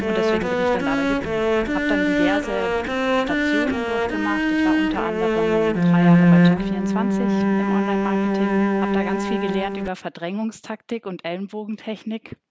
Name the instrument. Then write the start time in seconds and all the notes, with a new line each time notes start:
cello
0.00 A3
0.42 B3
0.80 C#4
1.24 A3
1.66 D4
2.43 A#3
2.87 C4
3.27 D4
3.70 A#3
4.09 D#4
4.96 A3
5.75 F3
6.57 G3